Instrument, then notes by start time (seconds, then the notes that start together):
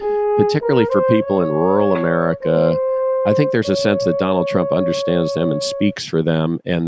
horn
0.00 G#4
0.61 A#4
0.89 C5
1.19 C#5
2.41 C5
3.61 C#5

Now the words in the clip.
particularly for people in rural America, I think there's a sense that Donald Trump understands them and speaks for them, and